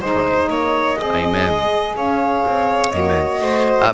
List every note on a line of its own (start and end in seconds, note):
0.00 0.49 G#3
0.00 0.98 D#4
0.00 0.48 C5
0.00 1.94 D#5
0.49 0.97 A#3
0.49 0.98 C#5
0.98 1.48 C4
0.98 2.91 G#4
0.98 1.95 D#5
1.48 1.96 G#3
1.96 2.44 C#4
1.96 3.41 C#5
1.96 2.91 F5
2.46 2.92 C4
2.91 3.40 A#3
2.91 3.88 F#4
2.91 3.88 D#5
3.40 3.89 A3
3.40 3.89 C5